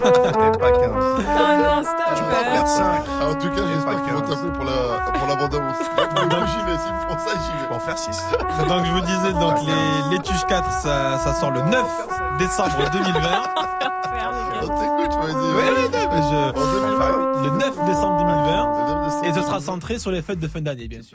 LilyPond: \new Staff \with { instrumentName = "trombone" } { \time 4/4 \tempo 4 = 98 b8 a8 b8 c'8 d'4 e'4 | d'4 cis'2. | fis'4 e'2.~ | e'4.~ e'16 fis'4 e'8 d'8 cis'16~ |
cis'8. fis'4 e'2 fis'16~ | fis'1 | d'4 c'4 d'4 c'4~ | c'4 d'2. | }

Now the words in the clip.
Et pas 15. Oh non, stop. Tu peux en faire 5. Ah, en tout cas, j'espère qu'ils vont 15. t'appeler pour la, pour la bande-annonce. Là, pour le coup, j'y vais. S'ils me font ça, j'y vais. Tu peux en faire 6. Donc je vous disais, donc les, les Tuches 4, ça, ça sort le 9 décembre 2020. L'enfer, les gars. On t'écoute, vas-y. Oui, oui, non, mais je... En 2020. Le 9 décembre 2020. Le 9 décembre Et ce sera 2020. centré sur les fêtes de fin d'année, bien Tu sûr.